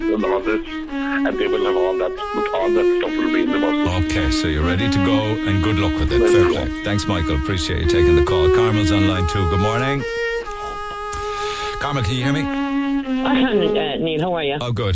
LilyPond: \new Staff \with { instrumentName = "viola" } { \time 4/4 \tempo 4 = 138 e'8 fis'8 e'8 dis'8 cis'4 fis'4~ | fis'4 gis'4 f'4 dis'4 | d'4 dis'4. c'8 cis'4 | dis'2 f'4 dis'4~ |
dis'2 f'4 fis'4 | dis'4 gis'2 ais'4 | gis'1 | cis'2 c'4 gis4 | }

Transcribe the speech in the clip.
and all this. and they will have all that. All that stuff will be in the bus. Okay, so you're ready to go, and good luck with it. Thank Fair you. play. Thanks, Michael. Appreciate you taking the call. Carmel's on line two. Good morning. Carmel, can you hear me? I can, uh, Neil. How are you? Oh, good.